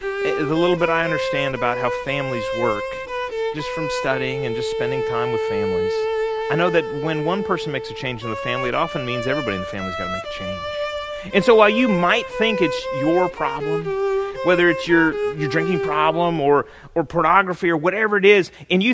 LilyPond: \new Staff \with { instrumentName = "violin" } { \time 4/4 \tempo 4 = 117 g'4 c''8 b'8 c''4 b'4 | c''2 b'8 a'8 b'4 | a'1~ | a'1 |
cis''4 d''2 e''4 | d''2 c''2 | b'4 c''4 ais'8 gis'8 g'4 | c''4 ais'8 gis'8 g'2 | }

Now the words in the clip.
the little bit I understand about how families work, just from studying and just spending time with families. I know that when one person makes a change in the family, it often means everybody in the family's got to make a change. And so while you might think it's your problem, whether it's your, your drinking problem or, or pornography or whatever it is, and you